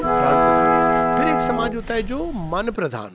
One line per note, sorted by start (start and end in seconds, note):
0.00 1.73 E3
0.00 1.73 B3
0.00 1.71 E4
0.00 1.76 G#4